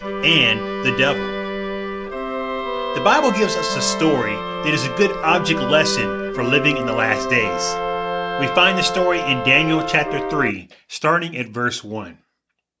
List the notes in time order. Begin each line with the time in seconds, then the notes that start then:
0.00 G3 G4 B4 D5
2.10 C4 C5 E5
2.63 B3
3.16 A3 A4
3.68 G3
4.22 F3 D5
5.25 G3 G4 B4
6.32 C4 C5 E5
7.34 F3 A4 F5
9.49 F4
9.97 D#4
10.04 G4